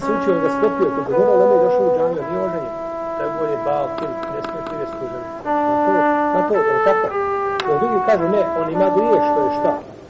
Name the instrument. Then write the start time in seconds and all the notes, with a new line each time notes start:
trombone
0.00 C#4
1.09 B3
2.17 E4
5.44 D4
6.54 A4
7.10 G4
7.63 F#4
8.18 E4
8.72 D4